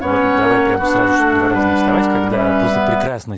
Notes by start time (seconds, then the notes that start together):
0.00 B3 C#4 C#5 F#5
0.42 A#3
0.77 B3 D4 F#4
1.17 A3
1.53 G3 B4
1.92 A#4
2.31 C#4 B4 E5
2.69 B3